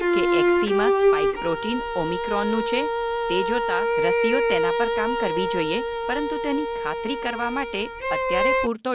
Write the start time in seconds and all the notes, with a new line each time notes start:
0.00 F4
0.67 G4
1.35 A#4
8.01 C5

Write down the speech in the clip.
કે એક્સીમાં સ્પાઇક પ્રોટીન ઓમિક્રોનનું છે. તે જોતા રસીઓ તેના પર કામ કરવી જોઈએ પરંતુ તેની ખાતરી કરવા માટે અત્યારે પૂરતો